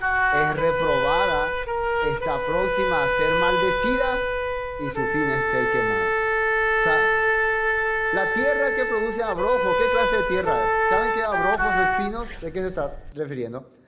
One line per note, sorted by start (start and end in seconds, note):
0.00 0.55 F#4
0.56 1.66 B4
1.66 2.20 A#4
2.20 4.94 B4
4.94 9.35 A4
9.37 10.44 B4
10.44 11.27 A4
11.31 11.57 G4
11.57 12.12 F#4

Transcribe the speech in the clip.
es reprobada, está próxima a ser maldecida y su fin es ser quemada. O sea, la tierra que produce abrojo, ¿qué clase de tierra es? ¿Saben qué abrojos, espinos? ¿De qué se está refiriendo?